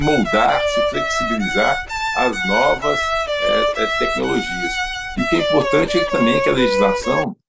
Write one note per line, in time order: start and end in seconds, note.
0.01 0.24 F#5
0.24 0.48 E5
0.48 0.93 D5
0.93 1.39 E5
1.39 1.86 F#5
1.89 2.32 A5
2.32 2.79 F#5
2.81 3.27 E5
3.27 3.74 D5
3.75 4.21 E5
4.23 5.17 F#5
5.17 5.38 E5
5.38 5.62 D5
5.62 5.85 C#5
5.87 6.09 D5
6.09 6.55 C#5
6.55 7.02 B4
7.03 7.24 C#5